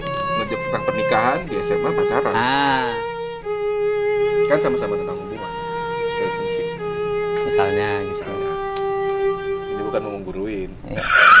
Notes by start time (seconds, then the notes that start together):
0.00 C#5
0.47 C5
1.47 G#4
2.45 A#4
3.42 G#4
5.35 A#4
6.77 G#4
8.25 G4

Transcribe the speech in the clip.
ngejok tentang pernikahan di SMA pacaran, Ah, kan sama-sama tentang hubungan, relationship. misalnya gitu. Misalnya. Ini bukan mau mengguruin. Ya,